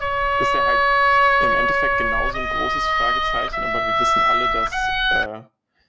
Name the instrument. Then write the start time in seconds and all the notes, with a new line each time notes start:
oboe
0.00 C#5
2.33 D#5
3.51 E5
4.71 F#5